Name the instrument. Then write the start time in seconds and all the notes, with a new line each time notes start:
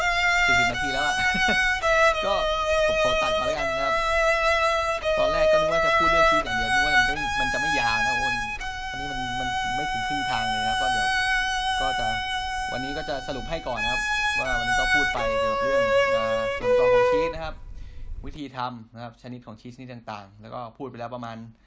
violin
0.00 F5
0.73 F#5
1.81 E5
2.13 D#5
3.57 E5
5.02 D#5
5.70 E5
6.45 F#5
7.15 G#5
8.59 F#5
13.76 G#5
14.44 F#5
15.17 C#5
16.62 B4